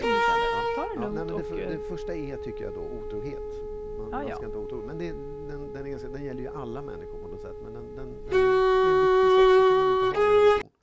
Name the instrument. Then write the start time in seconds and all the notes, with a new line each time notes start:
violin
0.02 A#4
0.93 G#4
8.31 F#4
10.14 G#4